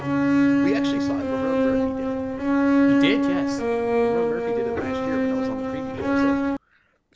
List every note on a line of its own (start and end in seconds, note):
0.00 1.19 C#4
1.19 2.38 C4
2.38 3.58 C#4
3.58 4.78 A#3
4.79 5.99 C4
5.99 6.57 C#4